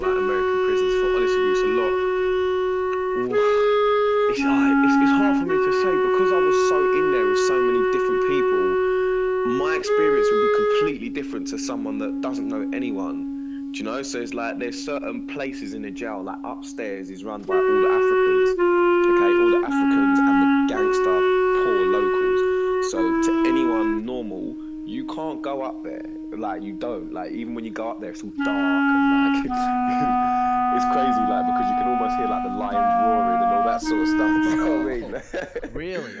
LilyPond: \new Staff \with { instrumentName = "clarinet" } { \time 4/4 \tempo 4 = 55 fis'2. gis'4 | cis'4 fis'2.~ | fis'4 gis'4 cis'2~ | cis'1 |
fis'4 f'4 cis'4 fis'4~ | fis'4 e'4 dis'2~ | dis'2 cis'4 b4~ | b2 ais4 dis'4 | }